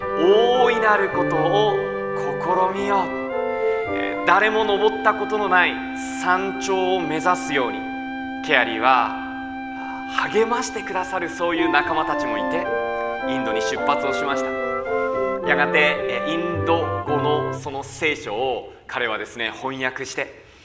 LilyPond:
<<
  \new Staff \with { instrumentName = "trumpet" } { \time 4/4 \tempo 4 = 109 d''1~ | d''4 e''4 f''2 | g''1~ | g''1~ |
g''1~ | g''4 a''2 g''4~ | g''4 f''4 e''4 f''8 e''8 | dis''8 d''2~ d''8 c''4 | }
  \new Staff \with { instrumentName = "horn" } { \time 4/4 b'4 a'8 b'8 c''4 b'4~ | b'4 c''2 b'4 | c''1~ | c''1~ |
c''1~ | c''2 d''2 | c''4 d''4 c''2~ | c''2 b'4 g'4 | }
  \new Staff \with { instrumentName = "trombone" } { \time 4/4 g'4 a'4 g'8 fis'8 g'4~ | g'2 a'4 g'8 f'8 | e'1~ | e'1~ |
e'1~ | e'4 f'2. | e'4 d'8 g'4. c'4 | a'4 g'4. f'8 e'4 | }
  \new Staff \with { instrumentName = "tuba" } { \time 4/4 g4 fis4 d4 g4~ | g4 c'4 b8 a8 d'4 | c'1~ | c'1~ |
c'1~ | c'4 f'8 e'8 d'8 c'8 ais4 | c'8 a8 b4 c'8 b8 a8 g8 | f4 g4 g,4 c4 | }
>>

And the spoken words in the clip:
大いなることを試みよう、誰も登ったことのない山頂を目指すようにケアリーは励ましてくださるそういう仲間たちもいてインドに出発をしました。やがてインド語のその聖書を彼はですね翻訳して